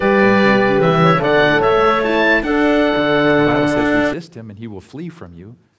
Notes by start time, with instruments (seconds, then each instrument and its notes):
0.00 cello G3, horn G4, clarinet B4, oboe D5
0.79 cello E3, oboe E5
1.03 clarinet C#5
1.18 cello D3, horn A4, clarinet D5, oboe F#5
1.60 cello A3, clarinet C#5, oboe E5
2.03 horn E4, oboe A5
2.42 cello D4, horn D4, clarinet A4, oboe F#5
2.96 cello D3
3.77 cello D4